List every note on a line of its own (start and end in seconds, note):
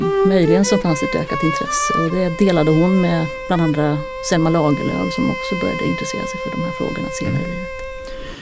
0.00 0.41 G4
0.42 0.62 A4
0.62 0.83 B4
0.84 1.26 C5
1.27 1.66 C#5
1.66 2.07 D5
2.09 3.53 C5
3.53 3.74 B4
3.74 8.32 C5